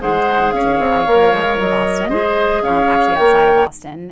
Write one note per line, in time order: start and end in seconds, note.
0.00 0.52 G#3
0.00 1.05 G#4
0.00 0.54 C5
0.00 0.50 F#5
0.50 0.78 C#4
0.50 2.09 C#5
0.50 1.56 F5
0.79 1.05 C4
1.06 1.31 A#3
1.06 2.10 A#4
1.31 1.58 G#3
1.58 2.09 F#3
1.58 2.63 D#5
2.09 2.61 G#3
2.09 3.15 G#4
2.09 2.62 C5
2.61 3.14 C#4
2.61 3.67 C#5
2.61 3.15 F5
3.15 3.67 A#3
3.15 3.67 A#4
3.15 3.67 G5